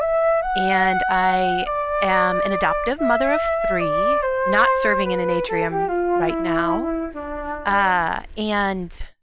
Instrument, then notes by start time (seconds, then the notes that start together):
flute
0.00 E5
0.42 F#5
1.65 D5
2.98 E5
3.80 D5
4.21 C5
5.04 B4
5.48 A4
5.70 G4
5.88 F4
6.28 E4
7.14 D4